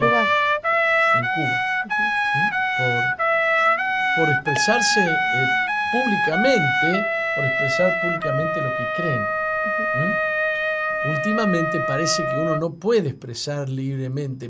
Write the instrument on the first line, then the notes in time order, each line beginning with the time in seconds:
trumpet
0.00 D5
0.63 E5
1.22 F#5
1.89 G#5
2.51 F#5
3.18 E5
3.77 F#5
4.45 G#5
5.06 F#5
5.67 G#5
6.32 F#5
6.93 E5
8.21 D#5